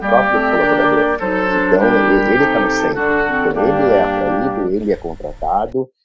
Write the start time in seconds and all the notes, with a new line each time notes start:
0.00 G3 A#3 G4 D5
0.29 A3 C4
0.57 A#3 D4
1.19 F#3 D#4 A4 C5
1.47 D4
1.77 G3 G4 A#4
2.35 C3 D#4 A4
2.94 D3 D4 F#4
3.27 C4
3.53 G2 A#3 D4 G4